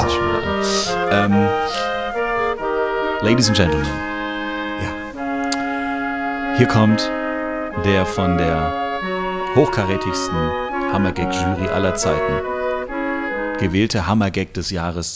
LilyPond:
<<
  \new Staff \with { instrumentName = "flute" } { \time 4/4 \tempo 4 = 140 d''4 dis''4 f''4 g''4 | f''2 dis''2 | gis''1 | f''1 |
dis''2 gis''4 f''4~ | f''4 ais''2. | gis''2 fis''4 e''4~ | e''4 dis''4 cis''4 b'4 | }
  \new Staff \with { instrumentName = "oboe" } { \time 4/4 ais'2 c''8 d''8 dis''4~ | dis''4 d''4 ais'2 | gis'8 ais'8 c''2. | gis'1~ |
gis'2 c''4 cis''4~ | cis''2. dis''4~ | dis''4 cis''8 b'8 ais'4 b'4 | cis''4 b'4 gis'2 | }
  \new Staff \with { instrumentName = "clarinet" } { \time 4/4 f'4 g'4 gis'4 ais'4 | c''4 ais'8 gis'8 g'4. f'8 | dis'1 | cis'1 |
dis'2 gis'2~ | gis'4 fis'2.~ | fis'4 f'4 cis'4 gis'4 | fis'2 e'4 dis'4 | }
  \new Staff \with { instrumentName = "bassoon" } { \time 4/4 ais8 a8 g4 f4 dis4 | gis4 ais4 dis4 dis'8 cis'8 | c'8 ais8 gis2. | cis2. cis'4 |
c'2 gis4 cis'4 | cis4 fis4 fis'8 f'8 dis'8 cis'8 | b4 cis'4 fis4 gis4 | ais4 b4 cis'4 gis4 | }
>>